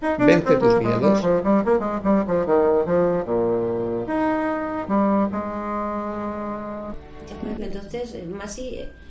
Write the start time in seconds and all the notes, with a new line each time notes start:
0.02 D#4
0.18 D4
0.45 C4
0.60 A#3
0.83 G#3
1.01 G3
1.21 F3
1.43 G3
1.64 A#3
1.79 G#3
2.04 G3
2.27 F3
2.46 D#3
2.85 F3
3.24 A#2
4.06 D#4
4.88 G3
5.32 G#3